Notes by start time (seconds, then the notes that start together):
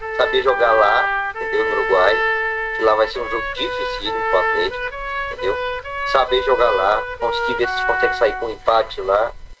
0.00 A4
0.46 G4
1.34 A4
3.14 C#5
3.56 B4
4.04 A4
4.70 B4
4.91 C#5
5.37 B4
5.83 C#5
6.27 B4
7.19 A#4
7.61 F#4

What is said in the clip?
Saber jogar lá, entendeu? No Uruguai. Que lá vai ser um jogo dificílimo pro Atlético. Entendeu? Saber jogar lá, conseguir ver se consegue sair com um empate lá.